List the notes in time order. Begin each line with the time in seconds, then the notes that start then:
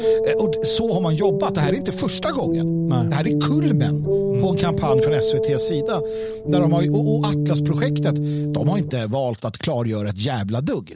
0.00 A3
1.19 G3
1.61 F#3
2.42 E3
3.22 D3
4.04 G3
4.84 A3
6.45 D3